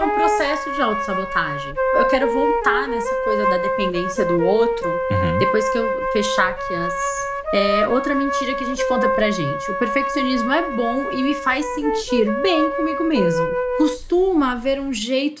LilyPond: \new Staff \with { instrumentName = "flute" } { \time 4/4 \tempo 4 = 137 gis'4 cis''2. | c''4 ais'4 gis'8 ais'8 c''4~ | c''4 cis''8 c''8 ais'4 c''4~ | c''2. cis''4~ |
cis''4 dis''4 cis''2 | c''4 cis''2.~ | cis''2~ cis''8 b'8 a'8 b'8 | cis''2 b'2 | }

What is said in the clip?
um processo de autossabotagem. Eu quero voltar nessa coisa da dependência do outro. Uhum. Depois que eu fechar aqui as, é outra mentira que a gente conta pra gente. O perfeccionismo é bom e me faz sentir bem comigo mesmo. Costuma haver um jeito